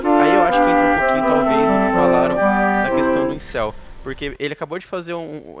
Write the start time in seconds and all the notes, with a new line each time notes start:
0.00 D4 F4 A4 F5
0.46 B3 G4
0.52 D4
0.98 C4 E5
1.21 B3
1.44 A3 A4
1.66 G3
1.92 F3 D5
2.35 G3 B3 G4
2.84 C3 E4 C5